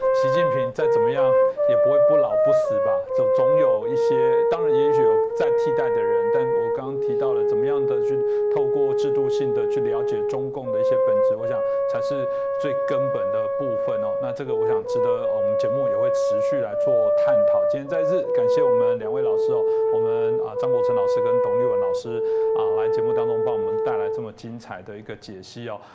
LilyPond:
\new Staff \with { instrumentName = "horn" } { \time 4/4 \tempo 4 = 79 c''4 ais'8 c''8 d''4 dis''8 cis''8 | c''4 ais'4 a'4 ais'4~ | ais'4 gis'2.~ | gis'2 c''4 cis''4~ |
cis''2. a'8 b'8 | cis''2 d''4. cis''8 | b'4 a'2 b'4~ | b'4 a'2. | }